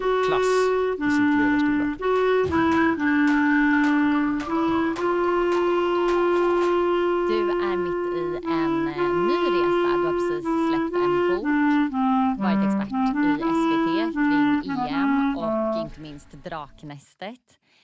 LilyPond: \new Staff \with { instrumentName = "clarinet" } { \time 4/4 \tempo 4 = 121 fis'2 d'2 | fis'4 e'4 d'2~ | d'4 e'4 f'2~ | f'1~ |
f'4 e'4 f'2~ | f'4 e'4 f'4 d'4 | c'4 g4 c'8 d'8 e'4~ | e'8 d'4 cis'16 b16 cis'4 a4 | }